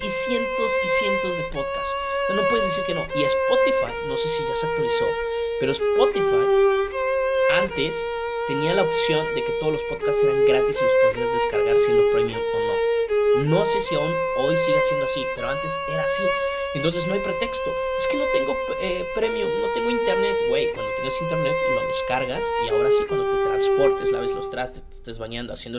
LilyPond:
\new Staff \with { instrumentName = "violin" } { \time 4/4 \tempo 4 = 78 c''2 cis''2 | c''4 ais'2~ ais'8 gis'8 | g'4 c''4 ais'2~ | ais'4 gis'4 c''8 ais'8 gis'4 |
ais'4 gis'8 ais'8 c''2 | cis''2 c''2~ | c''4 ais'2 c''4~ | c''4 ais'8 gis'8 g'2 | }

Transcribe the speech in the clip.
y cientos y cientos de podcasts. O sea, no puedes decir que no. Y Spotify, no sé si ya se actualizó, pero Spotify antes tenía la opción de que todos los podcasts eran gratis y los podías descargar siendo premium o no. No sé si aún hoy siga siendo así, pero antes era así. Entonces no hay pretexto. Es que no tengo eh, premium, no tengo internet. Güey, cuando tengas internet lo descargas y ahora sí, cuando te transportes, laves los trastes, te estés bañando, haciendo